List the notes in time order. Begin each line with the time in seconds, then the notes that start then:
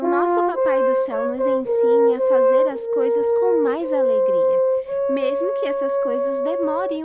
0.01 F4
0.54 C5
1.09 C#5
1.37 C5
1.65 A#4
2.17 C5
2.71 A#4
3.81 C5
4.85 C#5